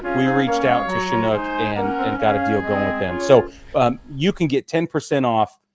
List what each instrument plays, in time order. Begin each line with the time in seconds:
0.00 bassoon C#4, clarinet F4, oboe G#4, flute F5
0.22 bassoon C4, clarinet D#4
0.42 bassoon A#3, clarinet C#4, oboe C#5
0.64 bassoon G#3
0.85 bassoon F#3, clarinet F#4, flute A#5
1.08 clarinet F4
1.30 bassoon G#3, clarinet D#4, oboe C5, flute G#5
1.73 bassoon A#3, clarinet C#4, oboe A#4, flute F#5
1.96 bassoon C4
2.17 bassoon C#4, oboe G#4, flute F5
2.61 bassoon G#3, clarinet C4, flute D#5
3.03 bassoon C#3, clarinet F4, flute C#5